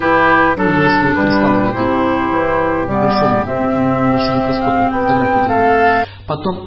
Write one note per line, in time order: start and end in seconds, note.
0.00 0.56 E3
0.00 0.55 E4
0.00 0.57 G4
0.00 0.56 B4
0.56 1.13 F#3
0.56 1.71 D4
0.56 1.15 A4
1.15 1.74 G3
1.15 5.47 G4
1.15 1.72 B4
1.72 2.30 C3
1.72 2.88 E4
1.72 2.87 C5
2.30 2.87 E3
2.87 3.44 G3
2.87 3.46 B3
2.87 3.45 D5
3.45 4.91 C4
3.45 6.05 C4
3.45 4.60 E5
4.60 4.89 F5
4.90 5.48 B3
4.90 5.47 G5
5.47 6.05 A3
5.47 6.05 A4
5.47 6.05 F5